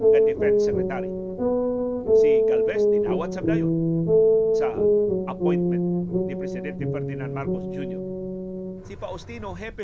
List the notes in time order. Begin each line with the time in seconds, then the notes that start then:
0.00 A3
0.38 G#3
0.72 F#3
1.38 B3
2.06 A3
2.72 G#3
3.07 F#3
3.43 E3
4.06 A3
4.76 G#3
5.08 F#3
5.39 F3
6.12 F#3
6.79 C#3
7.45 F#3